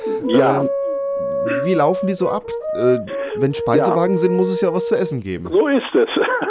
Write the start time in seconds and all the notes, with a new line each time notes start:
0.00 A4
0.23 B4
0.44 C#5
2.19 B4
2.44 A#4
2.61 D#5
3.07 C#5
3.28 G#4
3.50 A#4